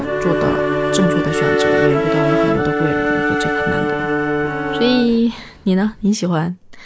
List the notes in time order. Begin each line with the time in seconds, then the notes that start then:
0.00 D3 D4 D5
0.06 F#4
1.27 D4 F#4 A4
1.90 C#4 E4 E5
2.56 D4 F#5
3.81 D3
4.45 C#4